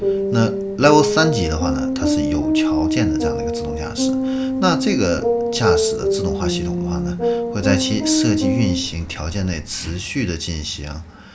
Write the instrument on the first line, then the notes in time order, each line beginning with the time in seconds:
tuba
0.00 G3
0.81 G#3
1.20 A#3
1.59 C4
2.01 D4
2.40 D#4
3.19 A#3
3.97 C4
5.20 A#3
5.60 A3
6.01 G3
6.40 F3
7.19 A#3
7.63 C4
8.00 D#4
8.40 C4